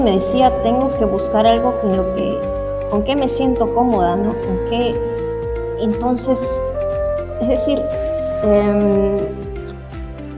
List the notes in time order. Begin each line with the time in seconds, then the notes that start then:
0.00 C#5
3.13 A#4
6.24 C5
6.74 D5
7.27 D#5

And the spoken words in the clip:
me decía, tengo que buscar algo en lo que con qué me siento cómoda, ¿no? Con qué. Entonces, es decir, em,